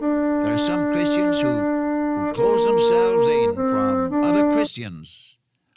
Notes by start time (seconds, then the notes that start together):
0.00 D4
2.36 A#3
3.55 C4
4.10 D4